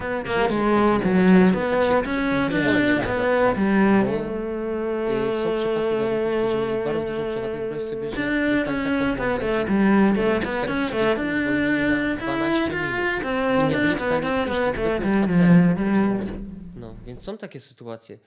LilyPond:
\new Staff \with { instrumentName = "cello" } { \time 4/4 \tempo 4 = 118 b8 ais8 gis4 fis4 b4 | cis'4 d'4 b4 g4 | a1~ | a1 |
d'4 cis'4 b8 a8 g4 | a8 b8 cis'8 a8 d'2 | e'4 f'4 c'4 d'8 b8 | c'8 b8 a8 g8 f4 g4 | }